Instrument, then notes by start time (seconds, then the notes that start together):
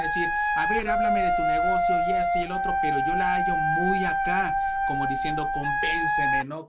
flute
0.00 G#5
0.85 F5
2.45 G5
5.62 G#5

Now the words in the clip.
decir, a ver, háblame de tu negocio y esto y el otro, pero yo la hallo muy acá, como diciendo, convénceme, ¿no?